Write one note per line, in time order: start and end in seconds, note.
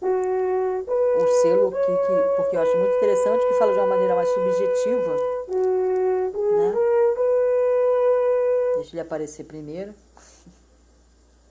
0.02 0.86 F#4
0.87 1.71 B4
1.71 2.55 C#5
2.55 5.47 B4
5.47 6.32 F#4
6.34 6.73 G#4
6.73 7.16 A#4
7.16 8.85 B4